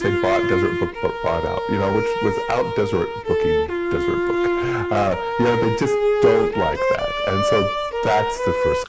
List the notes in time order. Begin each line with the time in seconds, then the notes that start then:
0.00 F4
0.93 A#4
3.23 A4
3.68 F4
5.11 A#4
5.85 G#4
6.52 A#4
6.75 C5
6.98 D5
7.91 A#4
8.37 B4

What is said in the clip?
they bought, Deseret Book bought out, you know, which was out Deseret booking Deseret Book. Uh, you know, they just don't like that. And so that's the first